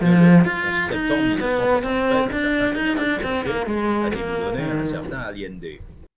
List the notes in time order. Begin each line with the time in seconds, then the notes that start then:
0.00 F3
0.44 F4
0.91 D#4
1.40 B3
1.83 C4
2.32 D4
2.74 D#4
2.97 D4
3.22 C4
3.46 A#3
3.66 G#3
4.14 A#3
4.57 D#3